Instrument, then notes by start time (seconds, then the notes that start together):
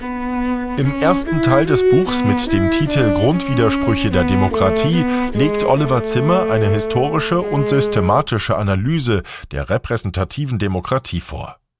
viola
0.00 B3
0.83 C#4
1.25 E4
1.65 F#4
2.05 B3
2.46 E4
2.86 D4
3.32 C#4
4.11 B3
4.52 A3
4.91 B3
5.33 G#3
5.76 A3
7.39 G#3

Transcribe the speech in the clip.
im ersten Teil des Buchs mit dem Titel Grundwidersprüche der Demokratie legt Oliver Zimmer eine historische und systematische Analyse der repräsentativen Demokratie vor.